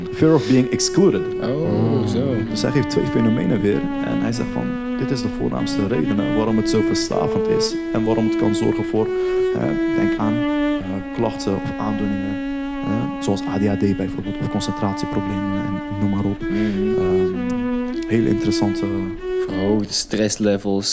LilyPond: \new Staff \with { instrumentName = "viola" } { \time 4/4 \tempo 4 = 97 fis'2.~ fis'8. e'16 | d'2 cis'4 b4~ | b4 cis'8 b16 cis'16 d'8 e'4 a8~ | a8 e'2 fis'4 e'8~ |
e'8 d'4 cis'2~ cis'8~ | cis'2. d'4~ | d'2~ d'8 e'8 fis'4 | b4 e'2 fis'8 d'8 | }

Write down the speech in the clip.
Fear of being excluded. Oh, zo. Dus hij geeft twee fenomenen weer. En hij zegt van, dit is de voornaamste redenen waarom het zo verstavend is. En waarom het kan zorgen voor, hè, denk aan eh, klachten of aandoeningen. hè, zoals ADHD bijvoorbeeld, of concentratieproblemen en noem maar op. Mm. Ehm heel interessante, Verhoogde stresslevels,